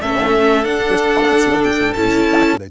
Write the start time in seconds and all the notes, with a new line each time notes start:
0.00 A3 C#4 A4 E5
0.63 D4 F#5
1.63 G5
1.93 C#4 E4 A5